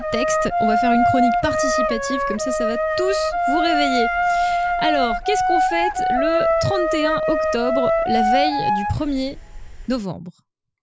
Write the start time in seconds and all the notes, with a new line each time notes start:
0.00 D#5
0.49 F5
1.42 D#5
1.88 C#5
2.36 D#5
3.31 F5
5.22 F#5
5.68 G#5
5.93 F#5
6.16 E5
6.62 D#5
7.57 E5
8.04 F#5
8.48 G#5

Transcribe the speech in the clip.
de texte, on va faire une chronique participative. Comme ça, ça va tous vous réveiller. Alors, qu'est-ce qu'on fête le 31 octobre, la veille du 1er novembre?